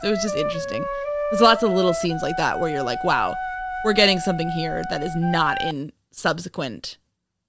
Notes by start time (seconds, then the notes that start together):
0.00 E5
0.26 D5
0.52 C#5
1.04 D5
1.54 E5
2.08 F#5
5.21 G5